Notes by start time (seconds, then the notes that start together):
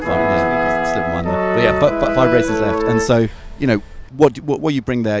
0.00 E3 B3 G#4 E5
1.23 F#3 F#4 A4 D#5
1.84 G#3 E4 B4 E5
2.17 E3
2.45 A3 C#5
2.78 A4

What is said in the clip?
Five. Yeah, this weekend. slip of mine there. But yeah, but, but five races left, and so you know what do- what, what you bring there.